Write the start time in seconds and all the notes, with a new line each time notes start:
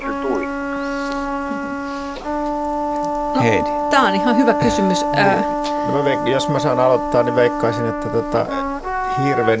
0.00 C#4
2.23 D4
8.46 C#4
8.83 F#4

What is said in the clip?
se tuikkaa? No, Tämä on ihan hyvä kysymys. Niin. No, mä veik- jos mä saan aloittaa, niin veikkaisin, että tota, hirven